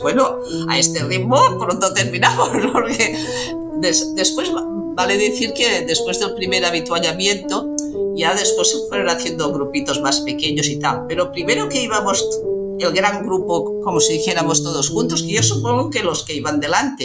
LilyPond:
\new Staff \with { instrumentName = "tuba" } { \time 4/4 \tempo 4 = 121 b4 e4 b,4 fis4 | b,4 b8 cis'8 dis'8 b8 e'8 dis'8~ | dis'4 e'4 b4 cis'8 b8 | ais4 b4 cis'4 d'4 |
g4 a4 b4 cis'4 | d'4 d4 b8 cis'8 d'8 cis'8 | b8 a8 g4 fis4 gis4 | a4 d4 e4 a,4 | }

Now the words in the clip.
bueno, a este ritmo pronto terminamos, porque después vale decir que después del primer habituallamiento, ya después se fueron haciendo grupitos más pequeños y tal, pero primero que íbamos el gran grupo, como si dijéramos todos juntos, que yo supongo que los que iban delante